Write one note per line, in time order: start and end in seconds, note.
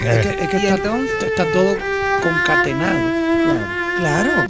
0.00 0.88 G4
0.88 1.78 A4
1.79 2.21 G4
2.21 2.66 F4
2.67 3.57 E4
3.58 4.47 F4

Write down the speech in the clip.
que, Eh. es que- es que ¿Y está, entonces? está todo concatenado. Claro. Claro.